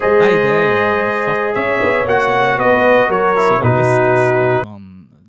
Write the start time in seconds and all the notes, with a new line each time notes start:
0.00 G#3 G#4 C5 D#5
1.54 C#4 C#5 E5
1.82 B3
2.06 A#3 F#4 F#5
2.57 B3 B4 D#5
3.08 F#3 A#4 C#5
3.36 E4
3.62 B2 D#4 F#4 B4